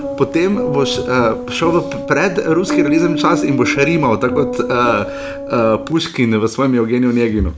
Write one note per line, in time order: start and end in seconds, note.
0.00 0.54 C#4
0.55 1.62 B3
1.63 2.66 C#4
2.66 3.74 D4
3.75 4.28 C#4
4.29 4.82 B3
4.83 5.90 C#4